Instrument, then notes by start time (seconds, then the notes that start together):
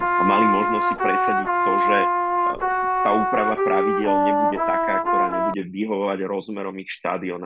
trombone
0.00 F4
0.99 F#4
1.45 F4
2.60 F#4
3.56 G4
4.05 D4
4.56 E4
5.05 F4
5.30 E4